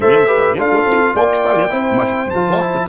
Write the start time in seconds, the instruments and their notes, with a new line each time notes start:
0.00 tuba A3, trombone A4, horn C5, trumpet E5
0.26 trombone G4, horn B4
0.57 tuba D4, trombone F4, horn A4, trumpet F5
0.85 tuba C4
1.15 tuba A#3, horn D5, trumpet G5
1.69 tuba C4, trombone E4, horn C5
2.30 tuba F3, trombone F4, trumpet A5
2.61 trombone E4